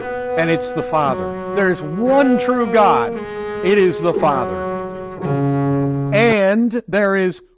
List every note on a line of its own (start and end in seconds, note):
0.00 1.05 B3
1.05 2.10 F#3
2.11 2.64 B3
2.64 3.15 A#3
3.15 4.21 G#3
4.22 5.25 F#3
5.25 6.30 C#3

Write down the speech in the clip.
and it's the Father? There is one true God, it is the Father. And there is